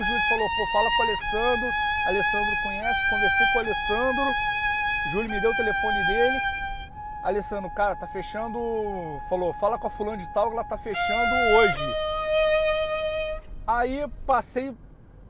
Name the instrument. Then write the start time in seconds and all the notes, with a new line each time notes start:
violin
0.00 G#5
0.38 A#5
1.21 G#5
2.82 G5
3.64 G#5
5.28 G5
6.88 G#5
10.93 F5
11.76 D#5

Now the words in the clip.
O Júlio falou: pô, fala com o Alessandro. Alessandro conhece. Conversei com o Alessandro. Júlio me deu o telefone dele. Alessandro, cara, tá fechando. Falou: fala com a fulano de tal ela tá fechando hoje. Aí passei